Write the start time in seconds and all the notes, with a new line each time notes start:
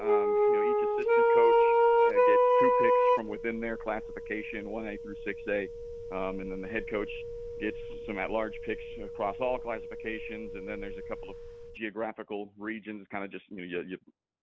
0.00 G#4
1.05 A#4
2.13 B4
3.19 A#4